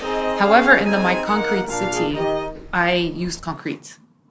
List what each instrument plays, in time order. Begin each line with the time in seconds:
0.00 cello C4, trombone D#4, saxophone G#4, violin D#5
0.43 cello C#4, trombone C#4, violin F5
0.83 cello C4, trombone D#4, violin G#5
1.25 cello A#3, saxophone A#4, violin F#5
1.68 cello A#2, trombone D4, violin F5
1.90 saxophone G#4
2.11 cello D#3, trombone D#4, saxophone G4, violin D#5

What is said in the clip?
However, in the My Concrete City, I used concrete